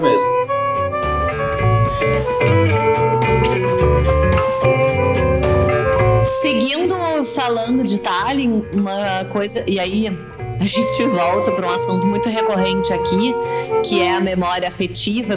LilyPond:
\new Staff \with { instrumentName = "saxophone" } { \time 4/4 \tempo 4 = 134 b'4 cis''4 d''4 cis''4~ | cis''4 b'4 a'2 | b'4 c''2 b'8 c''8 | d''4 c''2 ais'4~ |
ais'1~ | ais'1 | c''2 ais'4. a'8 | ais'2~ ais'8 a'8 f'4 | }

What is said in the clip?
mesmo. Falando de Tallinn, uma coisa. E aí a gente volta para um assunto muito recorrente aqui, que é a memória afetiva.